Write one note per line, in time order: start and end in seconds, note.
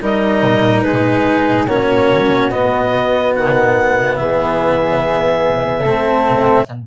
0.00 0.84 G3
0.00 1.67 D#4
0.00 0.85 A#4
0.00 0.81 D#5
0.81 1.66 G#3
0.81 1.66 G#4
0.81 1.64 B4
1.66 2.50 A#3
1.66 2.51 C#4
1.66 4.16 F#4
1.66 2.50 C#5
2.50 3.33 B3
2.50 5.84 B3
2.50 3.33 D#5
3.34 4.16 D#3
3.34 4.16 F#5
4.16 5.82 E3
4.16 5.80 G#4
4.16 6.65 E5
5.80 6.65 A3
5.80 6.63 A4
5.86 6.65 C4